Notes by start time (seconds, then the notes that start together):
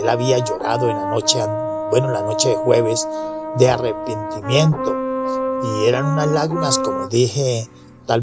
0.00 D#4
0.61 D4
1.20 D#4
4.41 C#4
4.75 C4
5.90 C#4
6.52 C4